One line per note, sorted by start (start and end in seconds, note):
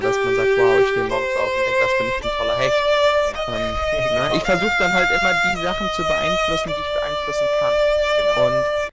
0.01 1.09 G4
1.09 2.20 C5
2.22 3.33 D5
3.34 4.44 D#5
4.44 5.55 F5
5.55 6.66 D#5
6.67 8.89 D5